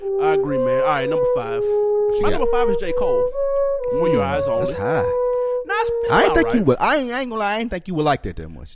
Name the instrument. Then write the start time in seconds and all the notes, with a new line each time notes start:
horn
0.00 G4
0.47 C5
0.95 B4
1.42 G#4
2.35 A#4
2.84 B4
3.31 C#5
3.78 B4
4.25 C#5
4.71 B4
5.67 A#4